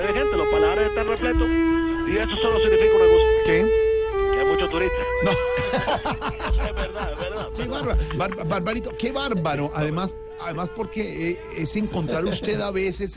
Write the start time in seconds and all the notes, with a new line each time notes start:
0.01 G#4
1.19 E4
2.35 A4
4.11 G4
4.72 B4
5.87 A4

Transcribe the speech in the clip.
ve gente, los paladares están repletos y eso solo significa una cosa, ¿Qué? que hay muchos turistas. No. es verdad, es verdad. Qué verdad. bárbaro. Bar- Barbarito, qué bárbaro. Además, además porque eh, es encontrar usted a veces